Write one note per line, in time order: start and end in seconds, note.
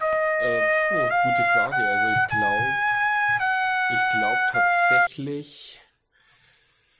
0.00 1.10 D#5
1.10 1.67 F5
1.70 2.27 F#5
2.30 3.39 G#5
3.39 4.52 F#5
4.53 5.07 F5